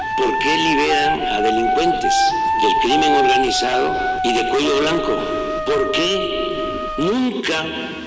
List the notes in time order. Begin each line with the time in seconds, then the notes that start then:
0.00 A5
0.88 G5
1.17 F#5
2.02 G5
2.29 A5
2.88 G5
3.45 F#5
4.60 D#5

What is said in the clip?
¿Por qué liberan a delincuentes del crimen organizado y de cuello blanco? ¿Por qué nunca